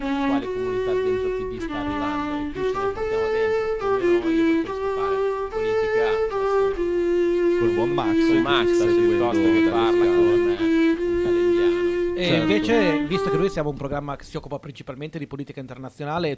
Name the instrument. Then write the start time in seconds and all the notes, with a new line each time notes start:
viola
0.00 C#4
0.42 F#4
1.60 E4
1.68 D4
2.55 F#4
2.73 G4
2.96 A4
3.80 G4
4.00 F4
4.23 E4
4.66 G4
5.51 A4
6.30 G4
6.76 F4
8.03 E4
8.46 F4
9.31 E4
9.72 F4
10.58 E4
10.96 F4
12.25 D#4
12.67 D4
13.11 G4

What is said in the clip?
quale comunità dentro il PD sta arrivando e più ce ne portiamo dentro come noi, io preferisco fare politica adesso Col con- buon Max con Max piuttosto che farla scale. con eh, un calendiano. E Certo. invece, visto che noi siamo un programma che si occupa principalmente di politica internazionale, e